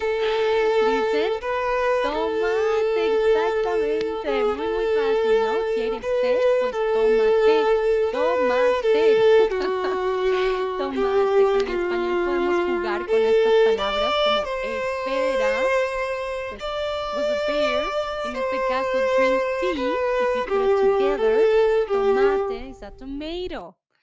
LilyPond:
\new Staff \with { instrumentName = "violin" } { \time 4/4 \tempo 4 = 85 a'2 b'4 a'4~ | a'2 gis'8 a'4.~ | a'8 b'4 a'2 b'8~ | b'8 a'4 fis'2 g'8~ |
g'8 f'2 a'4 d''8~ | d''8 c''2. d''8~ | d''2 c''2 | b'4 g'4 a'4 g'4 | }